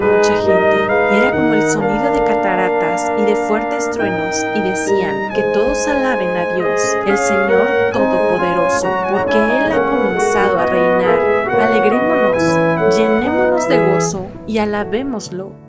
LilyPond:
<<
  \new Staff \with { instrumentName = "trumpet" } { \time 4/4 \tempo 4 = 136 b'4 dis''4 f''4 fis''4 | f''1~ | f''4 g''2 ais''4 | gis''2. dis''4 |
f''4 fis''4 gis''2 | ais''8 gis''16 ais''16 gis''4 fis''2 | dis''4 e''4 fis''4 dis''4 | gis''4 fis''4.~ fis''16 e''4~ e''16 | }
  \new Staff \with { instrumentName = "horn" } { \time 4/4 gis'4 ais'4 b'4 ais'4~ | ais'1~ | ais'1 | c''1 |
cis''2 c''4 cis''4~ | cis''2~ cis''8 b'8 ais'4 | b'2 cis''4 b'4~ | b'4 cis''4 b'2 | }
  \new Staff \with { instrumentName = "trombone" } { \time 4/4 dis'1 | d'1~ | d'4 dis'2.~ | dis'2. gis'4~ |
gis'4 ais'4 dis'4 f'4 | fis'4 e'8 dis'8 cis'4 fis'4~ | fis'4 gis'4 fis'2 | e'2 dis'4 gis'4 | }
  \new Staff \with { instrumentName = "tuba" } { \time 4/4 gis4 g4 gis4 dis4 | ais1~ | ais4 dis'2 g4 | gis1 |
cis'4 ais4 c'8 gis8 cis'4 | fis4 cis'4 ais4 gis8 fis8 | b4 ais8 gis8 ais4 b4 | e4 a4 b4 e4 | }
>>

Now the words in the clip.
mucha gente. Era como el sonido de cataratas y de fuertes truenos, y decían que todos alaben a Dios, el Señor Todopoderoso, porque Él ha comenzado a reinar. Alegrémonos, llenémonos de gozo y alabémoslo,